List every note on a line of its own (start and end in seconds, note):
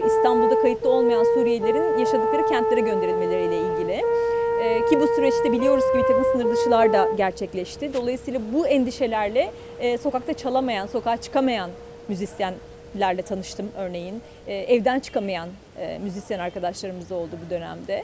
0.00 0.80 A4
0.82 1.60 A#4
1.60 3.99 A4
3.99 5.58 A#4
5.58 6.38 C5
6.41 6.78 A#4
6.78 7.18 A4
7.18 15.18 A#4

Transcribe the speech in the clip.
İstanbul'da kayıtlı olmayan Suriyelilerin yaşadıkları kentlere gönderilmeleriyle ilgili. Ee, ki bu süreçte biliyoruz ki bir takım sınır dışılar da gerçekleşti. Dolayısıyla bu endişelerle e, sokakta çalamayan, sokağa çıkamayan müzisyenlerle tanıştım örneğin. E, evden çıkamayan e, müzisyen arkadaşlarımız oldu bu dönemde.